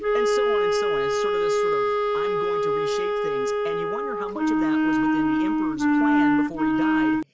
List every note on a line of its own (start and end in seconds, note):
0.00 4.34 G#4
4.35 5.76 D#4
5.76 6.48 D4
6.54 7.23 D#4